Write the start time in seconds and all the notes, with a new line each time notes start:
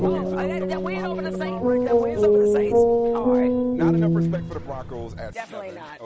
0.00 F#3
1.61 B3
1.88 A#3
2.15 G#3
2.71 A#3
3.24 B3
3.78 E3